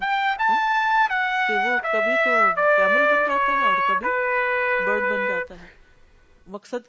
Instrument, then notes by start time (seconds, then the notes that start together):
trumpet
0.00 G5
0.38 A5
1.09 F#5
1.83 E5
2.56 D5
3.28 C#5
4.03 B4